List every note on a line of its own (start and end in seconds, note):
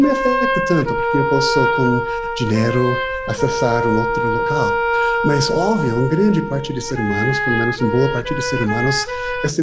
0.00 0.85 C5
0.85 2.53 A#4
2.53 3.38 C5
3.38 6.94 A#4
6.94 7.78 G#4
7.78 8.20 A#4
8.24 8.66 B4
8.66 9.07 G#4
9.07 9.49 B4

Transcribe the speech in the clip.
me afeta tanto, porque eu posso, com dinheiro, acessar um outro local. Mas, óbvio, uma grande parte de seres humanos, pelo menos uma boa parte de seres humanos, esse